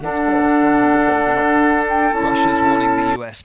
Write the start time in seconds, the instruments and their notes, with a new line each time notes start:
0.00 bassoon D4, clarinet D4, oboe A4, flute F#5
1.88 flute G5
2.12 bassoon C#4, clarinet E4, flute A5